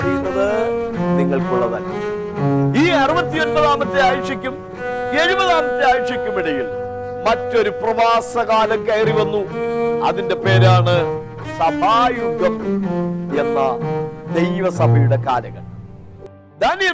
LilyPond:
\new Staff \with { instrumentName = "double bass" } { \time 4/4 \tempo 4 = 126 cis'8 c'8 ais4 f4 fis4 | gis4 cis4 cis'8 b8 ais4 | fis2 b2~ | b1~ |
b2 gis4 dis4 | ais2 ais,4 dis4 | dis'8 d'8 c'8 ais8 a8 g8 f4 | ais4 dis4 f4 ais,4 | }